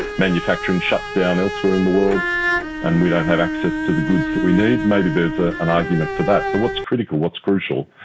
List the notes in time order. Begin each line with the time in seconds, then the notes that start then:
0.00 G#4
2.14 F4
2.61 D#4
5.51 F4
5.79 G4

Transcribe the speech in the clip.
manufacturing shuts down elsewhere in the world and we don't have access to the goods that we need, maybe there's a, an argument for that. So, what's critical, what's crucial,